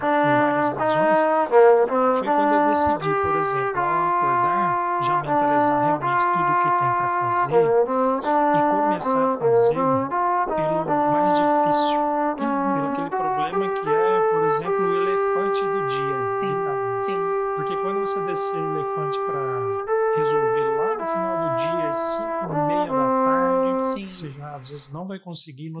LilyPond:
\new Staff \with { instrumentName = "trombone" } { \time 4/4 \tempo 4 = 80 d'4 dis'4 ais8 c'8 d'4 | g'4 f'2 d'4 | f'2 ais8 c'8 d'4 | c'8 ais8 c'8 f'8 dis'8 d'4.~ |
d'8 cis'4 fis'8 g'8 a'4 g'8~ | g'1~ | g'2~ g'8 a'4. | e'2 d'8 c'4. | }